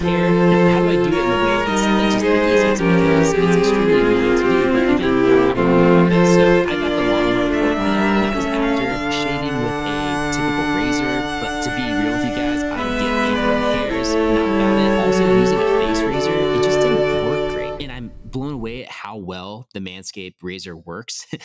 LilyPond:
<<
  \new Staff \with { instrumentName = "violin" } { \time 4/4 \tempo 4 = 108 c''2 cis''4 dis''4 | c''4 ais'4 gis'2 | g'8 f'8 g'4 f'4 c''4 | d''4. e''2 f''8~ |
f''4 fis''2.~ | fis''2. e''4 | d''4 cis''2.~ | cis''4 d''2. | }
  \new Staff \with { instrumentName = "violin" } { \time 4/4 a'2 ais'2 | gis'4 g'2 f'4~ | f'8 e'16 d'16 e'4 c'4 a'4 | f'2 ais'4 a'4~ |
a'1~ | a'2. b'4~ | b'4 a'2.~ | a'1 | }
  \new Staff \with { instrumentName = "viola" } { \time 4/4 f'2. dis'4~ | dis'4 cis'4 c'2~ | c'4. ais8 a4 f'4 | d'2. cis'4 |
d'1~ | d'2. b4~ | b4 e'2 fis'4 | g'8 e'8 fis'2. | }
  \new Staff \with { instrumentName = "cello" } { \time 4/4 f2 ais8 gis8 g4 | gis8 g8 f8 e8 f8 g8 gis8 ais8 | c'4 c4 f2 | ais4. a8 g4 a4 |
d1~ | d4 d'2 gis4~ | gis4 a4 g4 fis4 | a4 d2. | }
>>